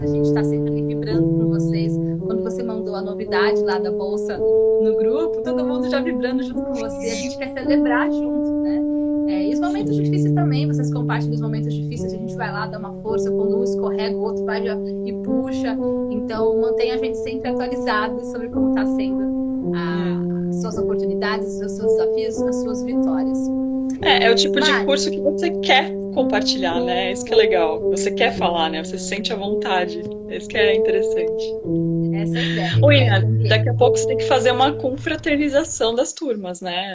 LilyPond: \new Staff \with { instrumentName = "tuba" } { \time 4/4 \tempo 4 = 55 d4 e4 fis4 gis4 | a4 b4 cis'4 d'4~ | d'4 d2 fis4 | g2 c'8 b8 a4 |
b4 c'4 f4 g4 | a8 b8 c'4 g2 | c'8 b8 a8 g8 fis4 gis4 | a4 e4 a,4 a4 | }